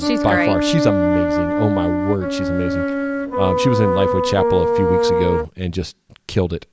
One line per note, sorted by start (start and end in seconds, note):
0.00 2.18 D4
2.19 3.28 C#4
3.30 4.35 B3
4.35 5.44 A#3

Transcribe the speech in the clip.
She's by great. far. She's amazing. Oh my word, she's amazing. Um, she was in Lifeway Chapel a few weeks ago and just killed it.